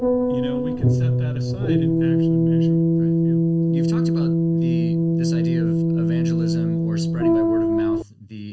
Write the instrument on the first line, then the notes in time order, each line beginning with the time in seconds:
tuba
0.00 B3
0.81 B2
1.64 E3
7.19 E4